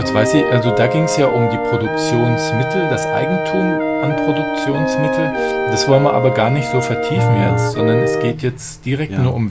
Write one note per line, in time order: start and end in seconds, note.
0.00 0.30 C4
0.00 1.22 D#4
0.00 0.63 G4
0.00 0.61 D#5
0.33 0.63 A#3
0.63 1.24 G#3
0.63 1.23 C5
0.63 1.84 F5
1.22 1.84 A#3
1.22 1.82 D4
1.22 4.72 A#4
1.83 3.51 D#3
1.83 7.13 D#4
1.83 3.79 G5
3.52 4.13 D#4
3.79 4.09 F5
4.09 4.74 D4
4.09 4.70 G5
4.73 5.34 C4
4.73 5.31 C5
4.73 5.32 G#5
5.31 5.93 A#3
5.31 5.92 G4
5.31 5.91 G5
5.91 6.54 G#3
5.91 6.50 C5
5.91 7.73 F5
6.50 7.13 A#3
6.50 7.41 A#4
7.13 7.73 A#2
7.13 7.75 D4
7.45 7.75 G#4
7.73 8.33 D#3
7.73 8.35 A#3
7.73 8.36 G4
7.73 8.34 D#5